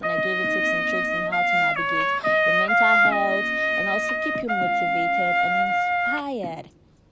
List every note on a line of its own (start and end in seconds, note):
0.02 1.31 D#5
1.31 1.75 F5
1.75 2.20 C#5
2.23 2.67 D#5
2.68 3.11 F5
3.11 4.44 D#5
4.47 6.21 F5